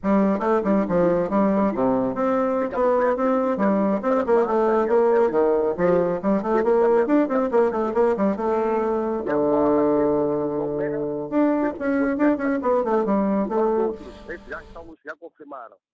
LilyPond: \new Staff \with { instrumentName = "bassoon" } { \time 4/4 \tempo 4 = 138 g4 a8 g8 f4 g4 | c4 c'4~ c'16 b4 c'8.~ | c'16 g4 c'8 ais8 a4 ais8.~ | ais16 dis4 f4 g8 a8 ais8.~ |
ais16 d'8 c'8 ais8 a8 ais8 g8 a8.~ | a4~ a16 d2~ d8.~ | d2 d'4 cis'4 | d'8 cis'8 b8 a8 g4 a4 | }